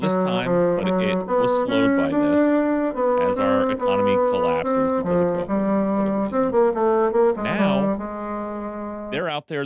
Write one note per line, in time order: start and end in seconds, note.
0.01 0.43 F#3
0.44 0.82 F3
0.82 1.24 F#3
1.27 1.66 B3
1.66 2.08 C#4
2.10 2.94 D4
2.94 3.35 B3
3.35 3.77 C4
3.78 4.62 B3
4.62 5.03 C4
5.03 5.45 F3
5.47 6.30 G3
6.30 6.51 C4
6.51 6.72 A#3
6.74 7.12 A3
7.12 7.33 A#3
7.35 7.56 G#3
7.56 7.97 G3
7.97 9.20 G#3